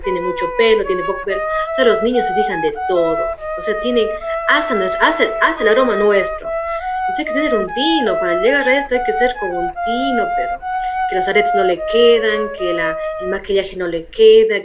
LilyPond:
\new Staff \with { instrumentName = "flute" } { \time 4/4 \tempo 4 = 143 b'2 cis''4 dis''4 | e''4 fis''4 gis''8 fis''8 e''4 | dis''2 e''2~ | e''4~ e''16 dis''2 e''8.~ |
e''16 fis''4 dis''4 gis''4 e''8.~ | e''16 gis''4 fis''4 gis''8 fis''8 f''8.~ | f''4~ f''16 fis''4.~ fis''16 f''4 | dis''4 cis''4 dis''2 | }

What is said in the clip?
tiene mucho pelo, tiene poco pelo. O sea, los niños se fijan de todo. O sea, tienen hasta, hasta, hasta el aroma nuestro. Entonces hay que tener un tino, para llegar a esto hay que ser como un tino, pero que los aretes no le quedan, que la, el maquillaje no le queda,